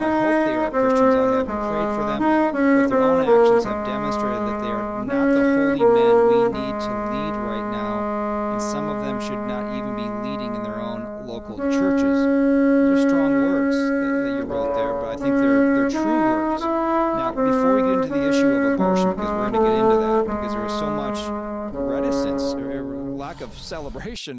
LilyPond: \new Staff \with { instrumentName = "bassoon" } { \time 4/4 \tempo 4 = 83 dis'4 c'4 gis4 dis'8 cis'8 | c'8 ais8 gis2 cis'4 | ais4 gis2.~ | gis1 |
cis'1 | cis4 cis'4 dis'4 e'4 | c'4 cis'4 fis8 gis8 a4 | gis2 cis2 | }